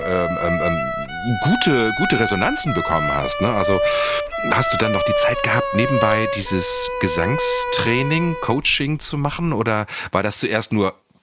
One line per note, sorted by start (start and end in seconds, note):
0.00 1.07 E5
1.07 2.66 F#5
2.66 3.19 E5
3.19 4.26 D5
4.31 4.82 E5
4.82 5.33 D5
5.33 6.40 C#5
6.44 8.59 B4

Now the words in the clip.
ähm, ähm, ähm, gute, gute Resonanzen bekommen hast. Ne? Also hast du dann noch die Zeit gehabt, nebenbei dieses Gesangstraining, Coaching zu machen? Oder war das zuerst nur